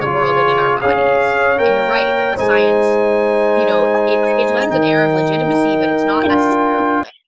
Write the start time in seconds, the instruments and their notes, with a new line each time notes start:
0.00 tuba C#3, trombone F4, horn G#4, trumpet C#5
0.79 tuba C#4, trombone G#4, horn C#5, trumpet F5
1.56 tuba A#3, trombone A#4, trumpet G5
2.35 tuba G#3, trombone D#4, horn C5, trumpet G#5
4.69 tuba D#3, horn A#4, trumpet G5
5.45 tuba D#4
6.25 tuba D4, trombone F4